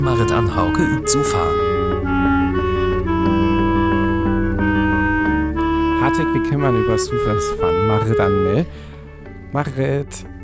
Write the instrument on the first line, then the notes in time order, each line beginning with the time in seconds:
clarinet
0.00 F4
0.50 D#4
1.01 G#4
2.02 C#4
2.51 F#4
3.03 E4
4.55 D#4
5.53 E4
6.56 F#4
7.06 G#4
7.56 A4
8.07 G#4